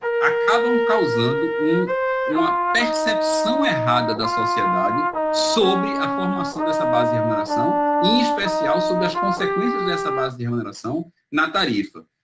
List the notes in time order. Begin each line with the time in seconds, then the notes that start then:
0.02 A#4
1.87 C5
2.35 F4
2.78 D#4
4.23 F4
5.13 D#4
5.61 C#4
6.58 D#4
7.47 D4
8.44 D#4
9.14 F4
9.39 G4